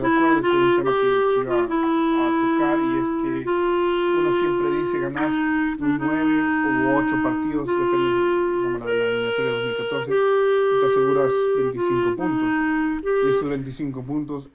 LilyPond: \new Staff \with { instrumentName = "clarinet" } { \time 4/4 \tempo 4 = 143 e'4 f'4 g'4. f'8 | e'1~ | e'16 f'2.~ f'8.~ | f'16 dis'4. d'8 dis'4.~ dis'16~ |
dis'2~ dis'16 f'4.~ f'16~ | f'4 ais'2. | g'1 | f'4 dis'2 g'4 | }